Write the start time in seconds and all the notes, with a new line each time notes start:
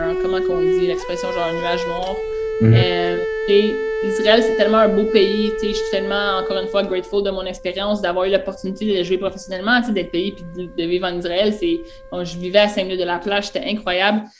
0.00 F#4
1.00 B4
2.05 A4
7.19 C5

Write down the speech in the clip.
comment qu'on dit, l'expression genre un nuage noir. Mm-hmm. Euh, c'est tellement un beau pays. Je suis tellement, encore une fois, grateful de mon expérience, d'avoir eu l'opportunité de jouer professionnellement, d'être payé et de, vivre en Israël. je vivais à 5 minutes de la plage, c'était incroyable.